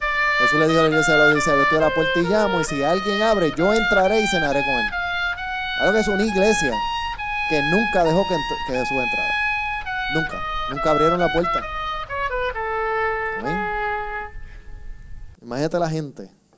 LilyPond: \new Staff \with { instrumentName = "oboe" } { \time 4/4 \tempo 4 = 134 d''4. dis''8 f''4 d''4 | c''4 ais'4 dis''2 | f''4 g''4 gis''4 f''4 | fis''2 gis''4 ais''4 |
gis''2 ais''4. gis''8~ | gis''2 fis''4 dis''4 | e''4 fis''8 e''8 dis''4 cis''8 b'8 | a'2 gis'2 | }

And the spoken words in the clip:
Jesús le dijo a la iglesia de la Odisea, yo estoy a la puerta y llamo y si alguien abre, yo entraré y cenaré con él. Algo que es una iglesia que nunca dejó que, que Jesús entrara. Nunca, nunca abrieron la puerta. Amén. Imagínate la gente,